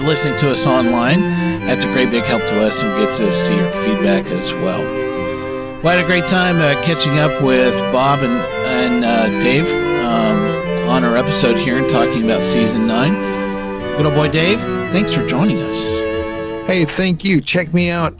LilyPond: <<
  \new Staff \with { instrumentName = "violin" } { \time 4/4 \tempo 4 = 113 f''4 g''4 a''4 g''4 | f''4 e''4 d''2 | c''2. e''8 f''8 | g''4 e''4 d''4 e''4 |
f''4 g''4 f''4 e''4 | d''2 c''4 d''4 | b'2 d''4 e''4~ | e''4 cis''2. | }
  \new Staff \with { instrumentName = "violin" } { \time 4/4 c''2. b'4 | c''8 d''8 e''8 c''4. b'4 | g'2. c''4 | d''4 c''4 b'4 c''4~ |
c''4 b'4 a'8 b'8 c''4~ | c''8 a'8 b'4 g'4 a'4 | g'2 fis'4 e'8 fis'8 | gis'4 a'2. | }
  \new Staff \with { instrumentName = "viola" } { \time 4/4 a'4 e'4 f'8 e'8 d'4 | a'4 g'4 a'4 g'8 f'8 | dis'2. g'4~ | g'1 |
a'4 d'8 e'8 f'4 g'4 | a'4 g'8 f'8 e'4 d'4~ | d'2~ d'8 cis'8 b4 | e'1 | }
  \new Staff \with { instrumentName = "cello" } { \time 4/4 f'4 c'4 f4 g4 | a8 b8 c'4 f4 g4 | c2. c'4 | b4 c'4 g4 c'8 b8 |
a4 g4 d4 e4 | f4 g4 c4 fis4 | g2 b8 a8 gis8 fis8 | e4 a2. | }
>>